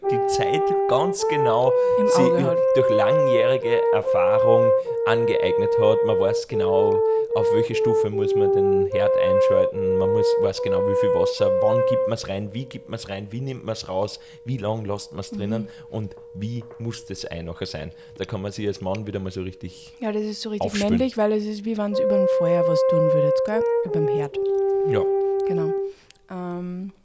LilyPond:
\new Staff \with { instrumentName = "horn" } { \time 4/4 \tempo 4 = 74 g'4. a'8 b'4 c''4~ | c''8 ais'8 c''4 ais'2 | a'4 ais'8 a'8 g'4 c''4 | ais'4 b'4 c''4 ais'4~ |
ais'1~ | ais'1~ | ais'2. c''4~ | c''4 ais'8 gis'8 g'2 | }